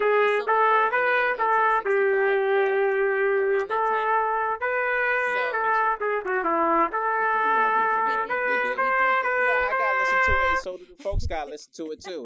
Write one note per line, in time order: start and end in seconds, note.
0.00 0.45 G#4
0.47 0.91 A4
0.91 1.37 B4
1.38 1.84 A4
1.85 3.69 G4
3.69 4.60 A4
4.60 5.52 B4
5.52 5.98 A4
6.00 6.23 G#4
6.25 6.44 F#4
6.44 6.90 E4
6.92 8.28 A4
8.28 8.75 B4
8.77 9.23 C5
9.23 9.69 B4
9.70 10.63 C5